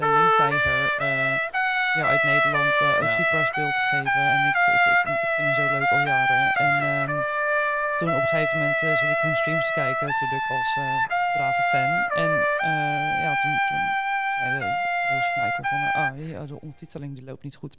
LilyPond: \new Staff \with { instrumentName = "trumpet" } { \time 4/4 \tempo 4 = 119 a'4 d''4 e''4 fis''4 | e''4 d''4 e''4 fis''4 | g''4 f''4 e''4. f''8 | g''4 f''8 e''8 d''2 |
e''1 | a''2 f''2 | d''4 g''2.~ | g''4 f''2 g''4 | }